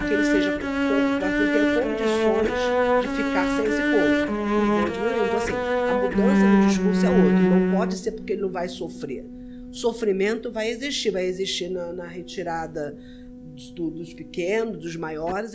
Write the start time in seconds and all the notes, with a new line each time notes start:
0.00 D4
0.61 C#4
1.21 D4
1.82 A3
2.48 B3
3.04 C#4
3.66 D4
4.27 G#3
4.87 A#3
5.49 B3
6.13 G3
6.73 F#3
7.94 B3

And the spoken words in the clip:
que ele seja para que ele tenha condições de ficar sem esse pouco. E vou diminuindo. Então, assim, a mudança no discurso é outro. Não pode ser porque ele não vai sofrer. Sofrimento vai existir, vai existir na, na retirada do, dos pequenos, dos maiores,